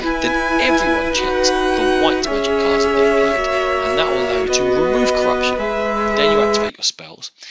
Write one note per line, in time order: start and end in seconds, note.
0.00 1.12 E4
0.00 1.13 E4
0.00 2.22 B4
0.00 1.15 G#5
1.12 2.23 D#4
1.12 2.26 F#4
1.12 2.23 F#5
2.23 3.35 C#4
2.23 3.34 G#4
2.23 4.47 C#5
2.23 4.46 E5
3.34 4.46 A#3
3.34 5.56 F#4
4.47 5.57 B3
4.47 6.70 B4
4.47 5.58 D#5
5.57 6.69 G#3
5.57 6.69 G#4
5.57 6.69 E5